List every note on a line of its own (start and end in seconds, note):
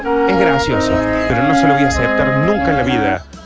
0.00 0.66 A#3
0.00 0.62 C#4
0.00 0.97 A#4
0.00 0.33 F#5
0.33 0.64 F5
0.66 1.30 C4
0.66 1.27 D#4
0.66 1.30 D#5
0.97 3.15 G#4
1.27 1.89 C#4
1.27 1.92 C#4
1.27 1.92 F5
1.91 2.54 G#3
1.91 2.56 C4
1.91 2.53 D#5
2.53 2.85 C#4
2.53 3.15 C#4
2.53 2.85 F5
2.85 3.15 D#4
2.85 3.15 F#5